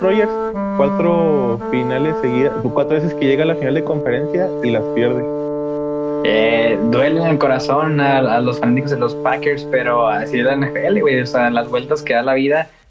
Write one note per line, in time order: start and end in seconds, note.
0.00 0.53 A3
0.53 1.58 G3
1.58 2.63 A3
2.64 12.11 D3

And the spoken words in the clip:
Rodgers, cuatro finales seguidas, cuatro veces que llega a la final de conferencia y las pierde eh, duele en el corazón a, los fanáticos de los Packers, pero así es la NFL, güey, o sea, las vueltas que da la vida